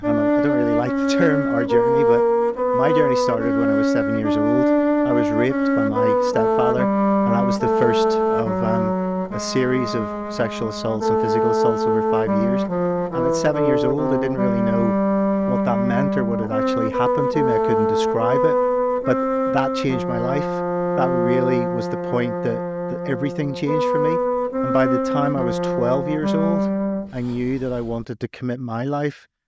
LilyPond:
\new Staff \with { instrumentName = "bassoon" } { \time 4/4 \tempo 4 = 71 d'4 cis'4 ais4 b4 | cis'4 d'4. cis'8 b8 a8 | g4 a4 fis4 gis4~ | gis4 a4. g8 f8 e8 |
d8 c8 g2~ g8 c'8 | b8 a4 b4 c'4 f8~ | f1 | b4 c'4 f4 g4 | }